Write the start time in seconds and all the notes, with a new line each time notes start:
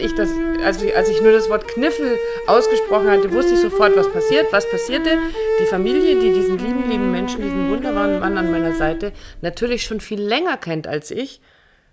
0.00 E4
0.78 A4
1.64 A#4
2.46 A4
2.86 G4
3.29 F4
3.70 G4
4.10 A4
4.51 A#4
4.90 E4
5.34 A4
5.75 F#4
6.57 B3
7.40 C#4
7.82 D4
8.21 E4